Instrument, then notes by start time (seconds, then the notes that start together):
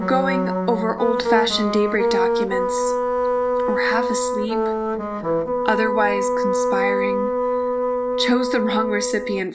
bassoon
0.00 F#3
0.96 B3
1.24 A#3
1.48 G#3
1.97 A#3
2.48 B3
4.48 A3
4.97 G#3
5.22 E3
5.44 B3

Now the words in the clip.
going over old fashioned daybreak documents, or half asleep, otherwise conspiring, chose the wrong recipient